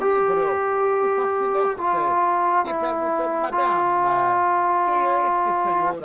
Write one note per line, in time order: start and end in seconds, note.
0.00 1.76 G4
1.77 2.66 F4
2.66 3.51 E4
3.51 5.94 F4